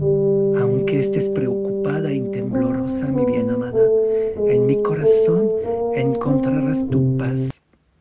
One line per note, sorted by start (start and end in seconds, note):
0.00 2.50 G3
2.52 3.13 C4
3.13 3.72 B3
3.72 4.34 A3
4.36 4.98 G#3
5.00 5.63 A3
5.63 6.24 A#3
6.24 6.87 C4
6.90 7.51 C3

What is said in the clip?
Aunque estés preocupada y temblorosa, mi bien amada, en mi corazón encontrarás tu paz,